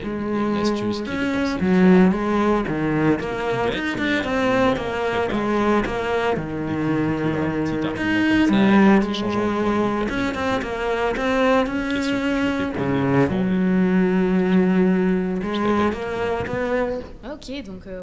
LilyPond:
\new Staff \with { instrumentName = "cello" } { \time 4/4 \tempo 4 = 113 gis2 cis'4 fis4 | gis4 dis4 ais4 dis'8 d'8 | c'4 ais4 gis4 ais4 | dis2. dis'4 |
g4 gis2 cis'8 c'8 | ais4 c'4 cis'2 | cis4 fis2.~ | fis4 gis4 ais4 b4 | }